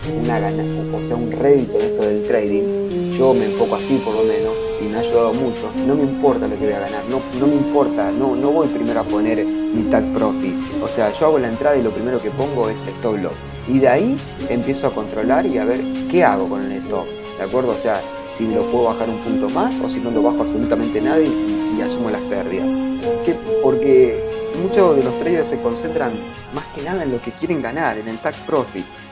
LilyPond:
\new Staff \with { instrumentName = "tuba" } { \time 4/4 \tempo 4 = 73 dis2 gis4 g8 f8 | g4 a4 ais4 c'4 | cis'4 d'2 dis'4 | c'4 cis'2 cis4~ |
cis4. cis'4 c'4.~ | c'8 gis4 cis'4 ais4 c'8~ | c'8 d'4 dis'4 b4 c'8 | ais8 a4. ais2 | }